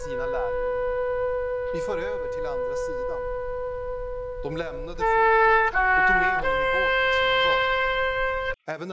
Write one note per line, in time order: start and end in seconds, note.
0.00 4.99 B4
4.99 5.70 A4
5.73 6.43 F#4
6.43 8.54 C5